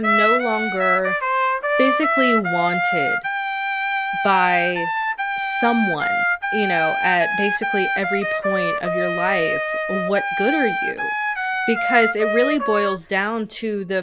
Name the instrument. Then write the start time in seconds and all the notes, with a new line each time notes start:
trumpet
0.02 E5
0.39 F#5
0.79 E5
1.04 D5
1.21 C5
1.62 D5
2.02 E5
2.44 F5
3.23 G5
4.75 A5
5.17 G5
5.99 F5
6.41 G5
7.19 G#5
7.61 G5
8.02 F5
8.21 D#5
8.42 D5
8.84 D#5
10.13 G5
10.96 G#5
11.35 F#5
11.75 F5
12.18 D#5
12.59 C#5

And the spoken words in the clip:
no longer physically wanted by someone, you know, at basically every point of your life, what good are you? Because it really boils down to the